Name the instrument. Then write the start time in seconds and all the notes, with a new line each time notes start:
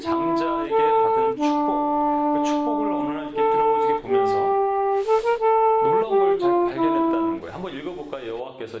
saxophone
0.00 E4
0.67 A4
1.34 D4
3.33 A4
4.06 G4
5.04 A4
5.22 A#4
5.37 A4
6.06 G4
6.36 F4
6.73 E4